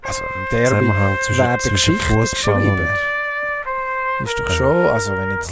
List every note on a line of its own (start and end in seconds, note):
0.03 2.43 C5
2.43 3.64 D5
3.65 4.26 C5
4.26 5.47 A#4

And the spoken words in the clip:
also im Derby Zusammenhang zwischen, zwischen Fußball und... ist doch schon, also wenn du jetzt